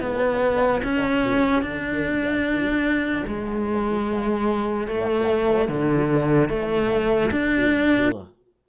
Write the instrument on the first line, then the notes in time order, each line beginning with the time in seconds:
cello
0.00 B3
0.83 C#4
1.62 D4
3.27 G#3
4.87 A3
5.68 D3
6.49 A3
7.31 D4